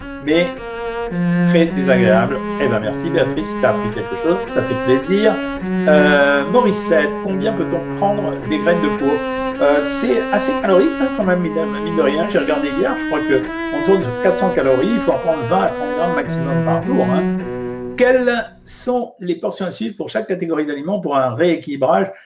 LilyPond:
\new Staff \with { instrumentName = "cello" } { \time 4/4 \tempo 4 = 107 cis'8 c'8 ais4 f4 fis4 | gis4 cis4 gis4 ais4 | c'4 cis'4 fis4 gis4~ | gis4 cis2 gis4 |
c'4 cis'4 c'4 cis'4 | gis2 cis'4 dis'4 | e'4 b4 cis'4 ais4 | b4 e4 fis4 b,4 | }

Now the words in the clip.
mais très désagréable. Eh bien, merci Béatrice, tu as appris quelque chose, ça fait plaisir. Euh, Morissette, combien peut-on prendre des graines de courge? Euh, C'est assez calorique hein, quand même, mine de rien. J'ai regardé hier, je crois qu'on tourne sur 400 calories. Il faut en prendre 20 à 30 grammes maximum par jour. Hein. Quelles sont les portions à suivre pour chaque catégorie d'aliments pour un rééquilibrage